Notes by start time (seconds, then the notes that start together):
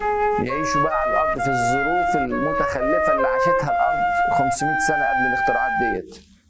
0.00 G#4
0.48 C#5
0.90 D#5
1.37 F5
2.29 C#5
2.77 D#5
3.17 C5
3.65 F5
4.59 G5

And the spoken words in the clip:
يعيشوا بقى على الأرض في الظروف المتخلفة اللي عاشتها الأرض 500 سنة قبل الاختراعات ديت.